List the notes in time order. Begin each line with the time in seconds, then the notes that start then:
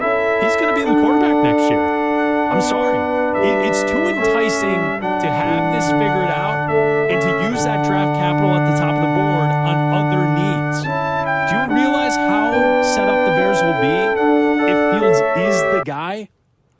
0.00 C#4 E4 A4 E5
0.83 D4 F#5
2.51 B3 B4
3.34 G3 E5
4.16 A3 C#4 A4
4.60 G3
5.00 F#3 D4 F#5
5.44 E3
5.84 D3
6.68 A3 E5
7.09 C#4
7.51 D3 D4 F#5
10.83 C#4 E4 A5
11.25 G5
11.67 D4 F#5
12.51 B3 B4 G5
13.35 C#4 E4
13.75 A4
14.16 D4 F#5
14.58 A4 D5
14.99 A3 C#5 E5
15.43 G4